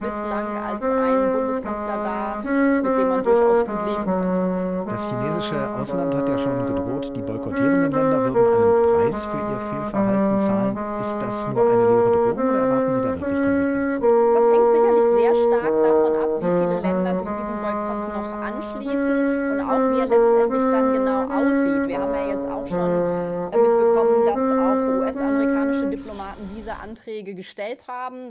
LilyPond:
\new Staff \with { instrumentName = "bassoon" } { \time 4/4 \tempo 4 = 74 gis4 c'4 gis4 cis'8 c'8 | ais8 gis8 fis4 gis4~ gis16 cis8.~ | cis4~ cis16 cis'8 c'8 ais4 gis8.~ | gis16 g4 gis4 ais4 c'8.~ |
c'16 cis'4 ais2 dis8.~ | dis16 f8 fis8 gis2 cis'8.~ | cis'16 c'8 ais8 c'4 cis'8. cis4 | f4 ais4 c'4 cis'4 | }